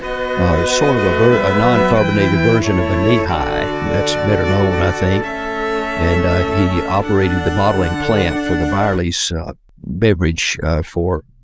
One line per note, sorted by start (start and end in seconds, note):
0.00 0.97 B3
0.00 1.30 F#4
0.00 2.62 B4
0.00 1.31 D#5
0.97 1.30 A3
1.31 1.48 G3
1.31 1.97 B3
1.31 1.95 E5
1.48 1.63 G#3
1.63 1.96 F#3
1.95 2.64 E3
1.95 3.25 E4
1.95 2.60 G5
2.62 3.27 A3
2.62 8.98 A4
2.62 3.27 C#5
3.25 5.22 D3
3.25 5.21 F#4
3.25 5.22 D5
5.22 7.01 A3
5.22 7.02 C#4
5.22 7.02 E5
7.01 7.66 D4
7.01 8.98 D4
7.01 8.98 F#5
7.67 8.32 D3
8.32 8.98 D4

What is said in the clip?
uh, sort of a, ver- a non-carbonated version of a Nehi. That's better known, I think and uh, he operated the bottling plant for the Byerly's uh, beverage uh, for